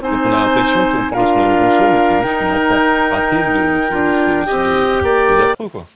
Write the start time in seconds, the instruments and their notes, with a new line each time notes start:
0.00 bassoon C4, clarinet D#4, oboe C5, flute G#5
1.12 bassoon D4, clarinet F4, oboe A#4, flute F5
2.22 clarinet D#4, bassoon D#4, flute G5
3.88 bassoon D4, clarinet F4
4.45 bassoon C4, clarinet G4, oboe D#5
5.03 bassoon A#3, oboe D5